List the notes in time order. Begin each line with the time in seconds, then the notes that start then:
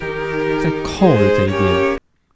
0.00 D#3 D#4 G4 A#4
0.97 G#3 G#4 C5
1.48 A#3 C#4 G4 C#5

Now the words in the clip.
在扣的这一边，